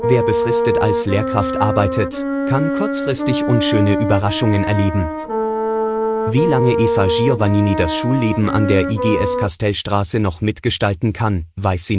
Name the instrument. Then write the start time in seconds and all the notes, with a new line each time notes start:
bassoon
0.00 A#3
1.06 C4
2.11 C#4
3.17 D4
4.22 D#4
5.27 A3
6.34 A#3
7.37 D#4
8.41 C#4
8.95 B3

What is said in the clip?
Wer befristet als Lehrkraft arbeitet, kann kurzfristig unschöne Überraschungen erleben. Wie lange Eva Giovannini das Schulleben an der IGS Kastellstraße noch mitgestalten kann, weiß sie